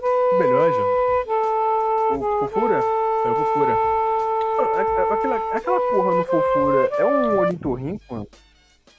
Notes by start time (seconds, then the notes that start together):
0.00 B4
1.25 A4
2.17 G#4
2.50 A4
5.63 B4
6.26 C5
6.89 D5